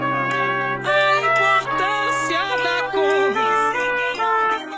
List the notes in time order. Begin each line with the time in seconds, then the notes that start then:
0.00 C#5
0.86 D5
1.22 E5
1.65 C#5
2.49 B4
2.93 G4
3.34 A4
3.73 B4
4.18 A4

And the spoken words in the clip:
A importância da cor.